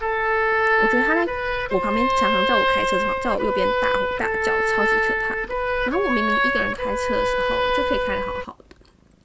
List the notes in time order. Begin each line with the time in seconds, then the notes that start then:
0.00 A4
1.26 B4
1.69 C5
3.38 B4
4.20 A4
5.49 B4
5.91 C#5
6.78 B4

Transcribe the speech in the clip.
我觉得他在我旁边常常在我开车的时候，在我右边大吼大叫，超级可怕的。然后我明明一个人开车的时候就可以开得好好的。